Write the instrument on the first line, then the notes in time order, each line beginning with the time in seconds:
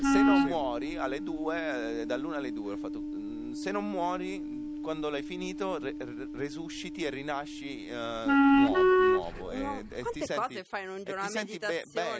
clarinet
0.00 C#4
0.48 D4
8.24 C#4
8.71 F#4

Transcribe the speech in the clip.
Se non sei- muori alle due, eh, dall'una alle due ho fatto. mm, Se non muori, quando l'hai finito, re- resusciti e rinasci eh, nuovo. Nuovo e, No, e quante ti senti- cose fai in un e giorno be- meditazione?